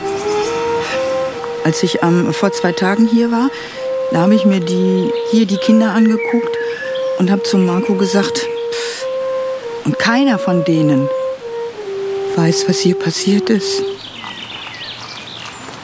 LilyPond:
\new Staff \with { instrumentName = "horn" } { \time 4/4 \tempo 4 = 137 g'8 gis'8 ais'4 c''4 ais'4~ | ais'1~ | ais'8 c''2 ais'4.~ | ais'8 c''4 ais'2 c''8~ |
c''8 ais'2.~ ais'8~ | ais'8 c''4. ais'8 c''8 cis''4~ | cis''8 c''4. ais'8. gis'16 g'4~ | g'2 fis'4 g'4 | }